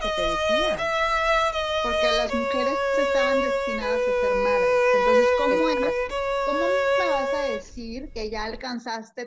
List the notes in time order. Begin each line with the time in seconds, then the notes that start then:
0.00 D#5
0.78 E5
1.52 D#5
2.29 C#5
3.81 B4
6.10 C#5